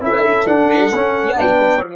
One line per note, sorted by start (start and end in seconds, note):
0.00 0.46 C#4
0.00 0.45 E4
0.00 1.35 A4
0.00 0.46 E5
0.45 0.91 D4
0.45 1.37 F#5
0.93 1.38 C#4
0.93 1.35 C#4
1.35 1.83 B3
1.35 1.80 D4
1.35 1.80 B4
1.35 1.83 G5